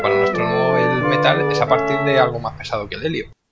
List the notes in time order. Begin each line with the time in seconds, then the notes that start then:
0.00 G3 B3 G4 E5
0.32 F3 A3 A4 D5
0.67 D4
0.97 D3 F4 B4
1.32 B3 G#4
1.65 A3 C#4 A4 E5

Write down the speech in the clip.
Para un astrónomo el metal es a partir de algo más pesado que el helio.